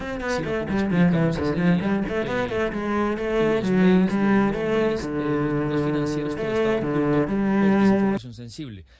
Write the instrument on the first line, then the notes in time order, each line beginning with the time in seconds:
cello
0.00 C4
0.20 B3
0.44 A3
0.68 G3
0.90 F3
1.12 E3
1.39 D3
1.56 F3
1.81 G3
2.08 A3
2.26 B3
2.49 A3
2.72 G#3
3.17 A3
3.62 F#3
4.10 G3
4.53 A3
5.02 D3
6.37 A3
6.82 D3
7.27 G3